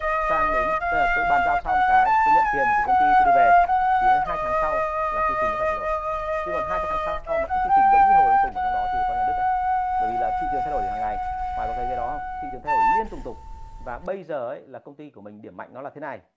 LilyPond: \new Staff \with { instrumentName = "flute" } { \time 4/4 \tempo 4 = 147 dis''2 f''2 | fis''4 a''4 gis''4 fis''4 | f''4 fis''4. dis''4.~ | dis''1~ |
dis''4.~ dis''16 e''8 fis''8 g''4~ g''16~ | g''8. fis''2.~ fis''16~ | fis''1~ | fis''2. a''4 | }